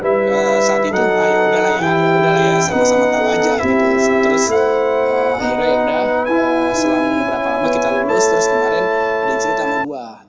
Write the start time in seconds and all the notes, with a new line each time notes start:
0.00 G3 E4 B4 E5
0.89 F#3 D#4 A4 F#5
1.77 E3 E4 G4 G5
2.67 B3 D#4 B4 F#5
3.16 A4
3.58 C4 E4 G4 E5
4.46 A3 C5 F#5
5.39 B3 D#4 B4
6.25 E4 G#5
6.73 D#4
7.17 C#4 C#5
7.62 B3
8.07 A3 A5